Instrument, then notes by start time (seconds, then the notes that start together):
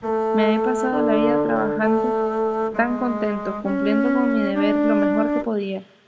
bassoon
0.02 A3
0.90 D3
1.80 A3
2.73 G#3
3.63 C#4
4.54 D4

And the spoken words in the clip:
Me he pasado la vida trabajando tan contento, cumpliendo con mi deber lo mejor que podía.